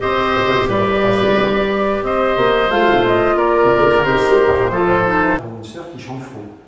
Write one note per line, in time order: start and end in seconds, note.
0.00 0.68 C4
0.00 2.69 G4
0.00 0.69 C5
0.00 0.68 D#5
0.68 2.02 G3
0.68 2.04 B4
0.68 2.04 D5
2.02 2.36 C4
2.02 3.36 C5
2.02 2.70 D#5
2.36 2.69 A#3
2.69 3.35 A3
2.69 4.03 F4
2.69 3.04 F5
3.06 3.38 D#5
3.35 4.02 A#3
3.35 4.70 A#4
3.35 4.04 D5
4.03 4.71 D#3
4.03 4.71 G4
4.03 5.38 C5
4.71 5.38 F3
4.71 5.05 F4
4.71 5.39 A4
5.05 5.39 D#4